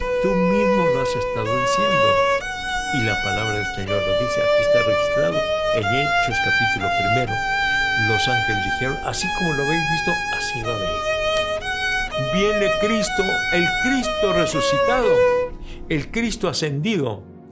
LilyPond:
\new Staff \with { instrumentName = "violin" } { \time 4/4 \tempo 4 = 124 b'2. cis''4~ | cis''4 fis''2. | d''2. dis''4 | f''4 g''4 f''4 g''4~ |
g''2. gis''4~ | gis''2 dis''2 | fis''4 dis''2 fis''4~ | fis''4 dis''4 cis''4 b'4 | }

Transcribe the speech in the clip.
tú mismo lo has estado diciendo. Y la palabra del Señor lo dice, aquí está registrado en Hechos capítulo primero. Los ángeles dijeron, así como lo habéis visto, así va a venir viene Cristo, el Cristo resucitado, el Cristo ascendido,